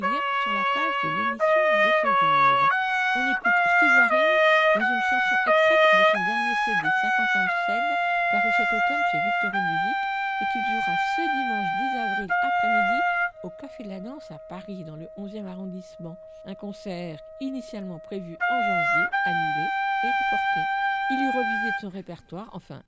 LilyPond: \new Staff \with { instrumentName = "trumpet" } { \time 4/4 \tempo 4 = 88 cis''2 dis''4 cis''4 | fis''4 f''4 dis''4 fis''4 | dis''4 gis''4 fis''4 f''4~ | f''2 g''2~ |
g''2 f''4. dis''8~ | dis''1~ | dis''2. f''4 | g''1 | }